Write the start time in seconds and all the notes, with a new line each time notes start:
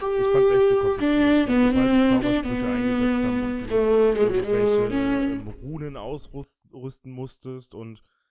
0.00 G4
1.00 D4
1.48 B3
1.71 C4
2.22 D4
2.43 B3
3.70 A3
4.16 G#3
4.29 F#3
4.43 G#3
4.90 C#4